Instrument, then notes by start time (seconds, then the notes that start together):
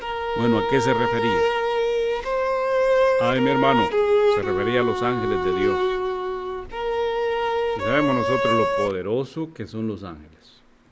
violin
0.00 A#4
2.24 C5
3.35 A#4
3.91 G#4
4.42 F#4
6.71 A#4
7.79 C#5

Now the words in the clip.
Bueno, ¿a qué se refería? Ay, mi hermano, se refería a los ángeles de Dios. Y sabemos nosotros lo poderoso que son los ángeles.